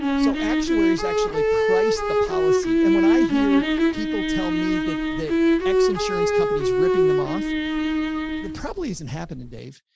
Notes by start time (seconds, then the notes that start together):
0.00 C#4
0.33 D#4
0.67 E4
0.98 G#4
1.33 A4
1.97 G#4
2.30 F#4
2.64 E4
3.29 C#4
3.61 D#4
3.78 E4
3.93 D#4
5.29 E4
5.60 F#4
5.95 G#4
6.59 F#4
7.25 D#4